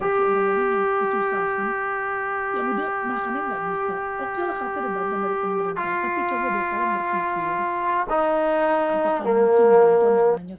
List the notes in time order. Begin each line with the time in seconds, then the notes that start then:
0.00 G4
5.76 F4
8.09 D#4
9.23 A#3